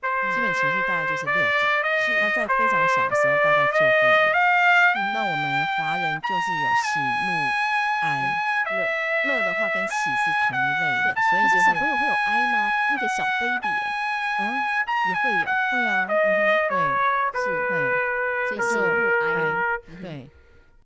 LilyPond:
\new Staff \with { instrumentName = "trumpet" } { \time 4/4 \tempo 4 = 97 c''2 d''4 dis''4 | c''4 d''4 dis''4 f''4 | g''2 ais''4 gis''4~ | gis''2 e''2 |
gis''4 fis''4 a''4 gis''4~ | gis''4 fis''4 gis''2 | ais''8 gis''8 fis''4 dis''4 cis''4 | b'2 ais'2 | }